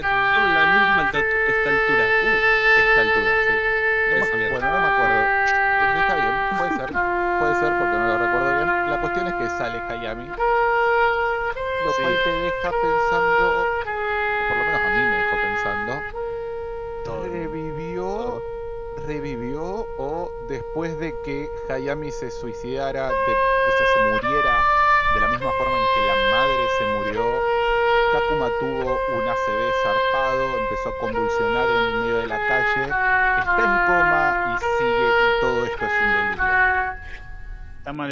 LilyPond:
\new Staff \with { instrumentName = "oboe" } { \time 4/4 \tempo 4 = 52 g'4 a'2. | g'2 f'2~ | f'4 ais'4 c''4 ais'4 | gis'2 ais'2~ |
ais'1 | c''4 d''4 c''4. ais'8~ | ais'4 c''2 ais'4 | gis'8 fis'8 f'4 ais'4 gis'8 fis'8 | }